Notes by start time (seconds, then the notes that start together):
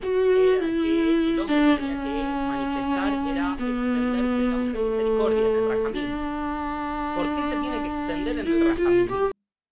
0.03 F#4
0.59 E4
1.47 D4
1.78 C#4
3.59 B3
4.74 A3
5.94 D4
8.46 E4
8.78 F4
9.09 G4